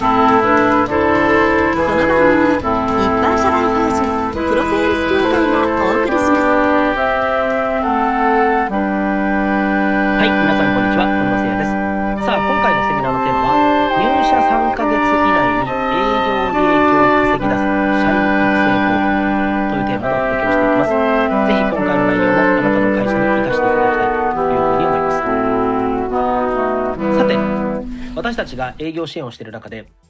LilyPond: <<
  \new Staff \with { instrumentName = "flute" } { \time 4/4 \tempo 4 = 69 a'8 b'8 c''4 b'4 a'4~ | a'4 b'4 c''4 d''4 | e''4 fis''4 g''2~ | g''2 ais''4 a''4 |
g''4 ais''4 a''2 | g''2. e''4~ | e''4 d''8 c''8 b'4. a'8 | g'4 fis'2 e'4 | }
  \new Staff \with { instrumentName = "oboe" } { \time 4/4 e'4 a'4 gis'4 e'4~ | e'4 b'4. a'8 g'4~ | g'4 a'4 b'2~ | b'2 d''4 c''4~ |
c''4 d''4 dis''4 d''4 | b'2. g'4 | c''8 b'8 a'4. g'8 fis'4 | e'2 dis'4 b4 | }
  \new Staff \with { instrumentName = "clarinet" } { \time 4/4 c'8 d'8 e'4. d'8 c'4~ | c'4 e'2 d'4 | c'2 d'2~ | d'2 g'2~ |
g'2. fis'4 | d'2. c'8 d'8 | c'4 d'4. e'8 b4~ | b4 c'4 b8 a8 g4 | }
  \new Staff \with { instrumentName = "bassoon" } { \time 4/4 a4 d4 e4 a,4 | a4 gis4 a4 b4 | c'4 a4 g2~ | g2. c'8 d'8 |
dis'4 d'4 c'4 d'4 | g2. c'8 b8 | a8 g8 fis4 g4 dis4 | e4 a,4 b,4 e4 | }
>>